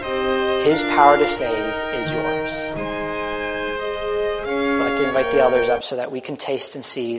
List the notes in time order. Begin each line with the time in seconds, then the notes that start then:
0.00 C4 G4 C5 D#5
0.68 D4 F4 A#4 F5
1.37 D#4 G5
2.05 D#3
2.75 G#3 C5 G#5
3.78 G#4 D#5
4.44 C#4 C#5 F5
5.11 A#3 A#4 G5